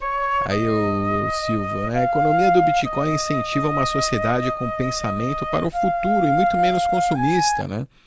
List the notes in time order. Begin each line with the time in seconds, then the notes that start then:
0.00 C#5
0.48 D#5
1.93 F5
2.83 D#5
5.71 F5
7.15 G#5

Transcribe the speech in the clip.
Aí o, o Silvio, né? A economia do Bitcoin incentiva uma sociedade com pensamento para o futuro e muito menos consumista, né?